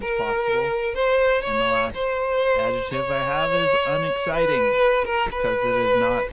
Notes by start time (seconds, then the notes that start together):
0.01 A#4
0.94 C5
1.41 C#5
1.94 C5
2.90 C#5
4.33 B4
5.04 A#4
5.31 B4